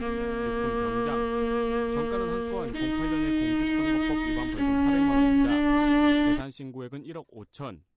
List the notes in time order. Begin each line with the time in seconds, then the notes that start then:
0.00 A#3
2.74 D#4
4.58 C#4
5.48 D4